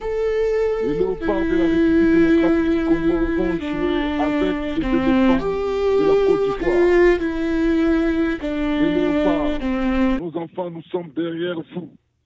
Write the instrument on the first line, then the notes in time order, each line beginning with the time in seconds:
viola
0.01 A4
1.20 E4
3.60 D4
4.81 C4
5.39 G4
6.60 F4
7.19 E4
8.41 D4
9.60 C4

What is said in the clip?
les léopards de la République démocratique du Congo vont jouer avec les éléphants de la Côte d'Ivoire. Les léopards, nos enfants, nous sommes derrière vous.